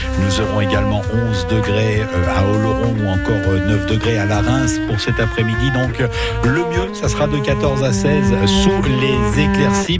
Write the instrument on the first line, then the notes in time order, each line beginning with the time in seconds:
cello
0.01 C4
0.97 B3
1.95 C4
2.98 D4
3.94 D#4
4.91 F4
5.91 A#3
6.86 G#3
7.85 G3
8.83 G#3
9.34 G3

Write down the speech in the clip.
Nous aurons également 11 degrés euh, à Oloron ou encore euh, 9 degrés à la Reims pour cet après-midi. Donc, euh, le mieux, ça sera de 14 à 16 sous les éclaircies.